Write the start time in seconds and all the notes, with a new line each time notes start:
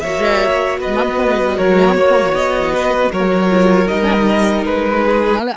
0.00 A#3 F#4 C#5 E5
0.78 B3 B4 D#5
1.56 F#3 A#4 C#5
1.94 A#3 C#5
2.32 B3 D#5
2.73 B4
3.11 F#3 A#4 C#5
3.49 F4
3.87 G3 D#4 D#5
4.64 G#3 B4
5.04 G#4